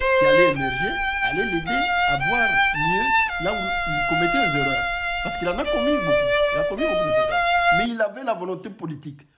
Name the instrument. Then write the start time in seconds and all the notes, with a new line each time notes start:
violin
0.00 C5
0.55 G5
1.65 F5
2.19 G5
2.74 A5
3.29 F5
5.64 D5
6.78 D#5
7.31 F5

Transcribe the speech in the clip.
qui allait émerger allait l'aider à voir mieux là où il commettait les erreurs. Parce qu'il en a commis beaucoup. Il a commis beaucoup d'erreurs. Mais il avait la volonté politique,